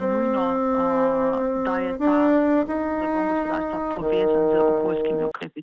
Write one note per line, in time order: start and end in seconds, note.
0.00 1.98 C4
1.98 2.65 D4
2.67 4.00 D#4
4.00 5.32 D#3